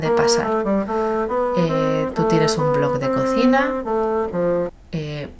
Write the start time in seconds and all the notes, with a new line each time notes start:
0.04 A#3
0.42 A3
0.64 G3
0.86 A3
1.28 B3
1.67 C4
2.15 A3
2.56 B3
3.00 C4
3.84 A3
4.32 F3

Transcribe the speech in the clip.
de pasar. Eh, tú tienes un blog de cocina eh,